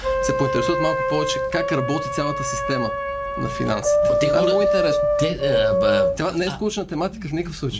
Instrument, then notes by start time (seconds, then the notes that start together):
horn
0.02 C5
1.51 C#5
3.82 D5
5.38 C#5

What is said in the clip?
се поинтересуват малко повече как работи цялата система на финансите. Те Това е много интересно. Те, а, ба, Това не е скучна тематика в никакъв случай.